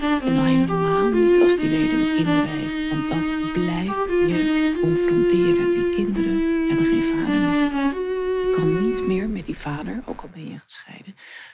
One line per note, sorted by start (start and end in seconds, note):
0.00 0.20 D4
0.20 0.66 C4
0.68 1.13 G4
1.13 1.58 F4
1.58 2.25 D#4
2.25 2.46 D4
2.46 3.82 D#4
3.87 4.08 G4
4.08 4.30 F4
4.30 4.74 D#4
4.74 6.11 F4
6.15 7.26 E4
7.26 7.71 D4
7.71 7.92 C#4
7.92 9.28 F#4